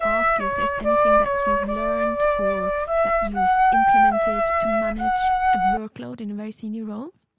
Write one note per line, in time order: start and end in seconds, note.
0.00 0.39 E5
0.39 0.81 C#5
0.84 1.24 D5
1.24 1.65 C#5
1.67 2.87 D5
2.87 3.28 E5
3.34 3.73 F#5
3.73 4.11 G5
4.11 4.94 E5
4.98 5.77 F#5